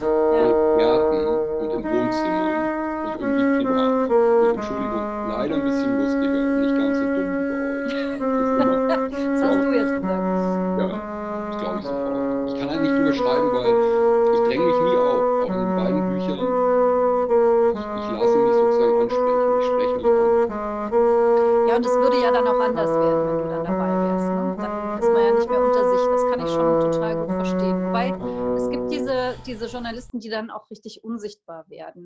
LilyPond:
\new Staff \with { instrumentName = "bassoon" } { \time 4/4 \tempo 4 = 66 dis2 dis'4. cis'8 | c'8 ais8 gis4 cis'2~ | cis'4 c'4 cis'4 fis4 | gis4 cis4 cis'8 b8 ais4 |
b4 fis4 b4 ais8 gis8 | ais4 b4 ais8 gis8 ais4 | b4 e4 fis4 gis8 ais8 | b4 e4 fis4 b,4 | }